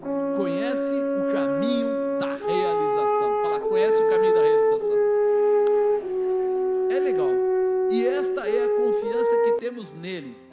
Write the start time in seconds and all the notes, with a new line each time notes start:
0.03 C#4
2.40 G#4
3.61 A4
4.79 G#4
6.02 F#4
8.42 G#4
9.02 A#4